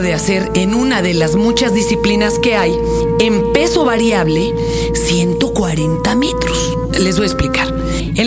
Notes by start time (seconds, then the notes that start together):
0.00 A3
1.12 A#3
5.75 B3
6.87 C4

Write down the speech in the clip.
de hacer en una de las muchas disciplinas que hay, en peso variable, 140 metros. Les voy a explicar. En